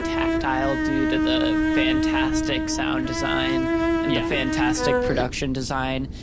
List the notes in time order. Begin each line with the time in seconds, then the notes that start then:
0.00 E4
0.41 D#4
3.03 E4
4.33 D#4
4.76 B3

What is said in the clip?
tactile due to the fantastic sound design and Yeah. the fantastic production design,